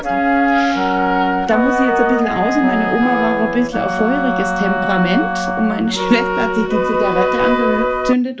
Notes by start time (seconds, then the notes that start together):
0.00 C#4 G#4 F5
0.74 F#3 A#4 F#5
1.47 B3 F#4 D#5
1.86 A#3
2.21 G#3 G#4
2.61 F#3
2.98 E3 C#5
3.69 F#3 A#3 F#4
5.95 F#4 A#4
6.68 B3 B4 D#5